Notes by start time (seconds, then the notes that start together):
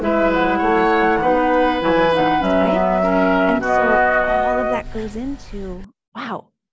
0.00 G#3 E4 B4 E5
0.33 F#5
0.58 A3 C#5
1.21 B3 D#4 B4
1.80 E3 E4 G#5
2.13 D#4 F#5
2.39 F#3 C#4 E5
2.71 B3
3.02 C#4 A#4
3.57 B2 B3 F#4
3.64 D#5